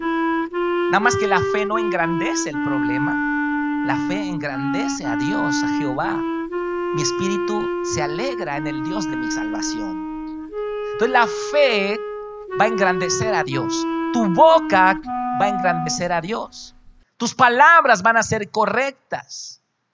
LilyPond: \new Staff \with { instrumentName = "clarinet" } { \time 4/4 \tempo 4 = 120 e'4 f'4 g'4. f'8 | e'4 d'2.~ | d'4 cis'4 d'2 | e'4 f'2.~ |
f'4 dis'2.~ | dis'4 gis'2.~ | gis'4 fis'2 e'4~ | e'4 dis'4 b2 | }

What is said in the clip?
Nada más que la fe no engrandece el problema, la fe engrandece a Dios, a Jehová. Mi espíritu se alegra en el Dios de mi salvación. Entonces la fe va a engrandecer a Dios. Tu boca va a engrandecer a Dios. Tus palabras van a ser correctas